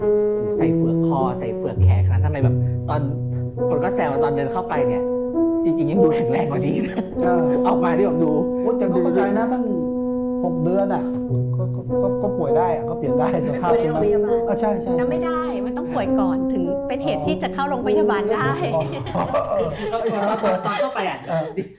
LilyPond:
\new Staff \with { instrumentName = "tuba" } { \time 4/4 \tempo 4 = 101 gis4 e4 fis4 fis,4 | b,2 b4 ais4 | b4 e'4 ais4 fis4 | b1~ |
b2. b,4 | b4 ais4 b4 ais8 gis8 | ais4 b2 c'4 | cis'4 fis4 gis4 cis4 | }